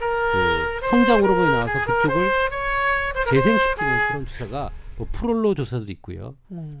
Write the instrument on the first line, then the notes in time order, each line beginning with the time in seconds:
oboe
0.00 A#4
0.81 C5
1.22 A#4
1.66 G#4
1.87 A#4
2.08 C5
2.50 C#5
3.14 C5
3.25 A#4
3.33 C5
3.77 G#4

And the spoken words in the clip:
그 성장 호르몬이 나와서 그쪽을 재생시키는 그런 주사가 뭐 프롤로 주사도 있고요, 음.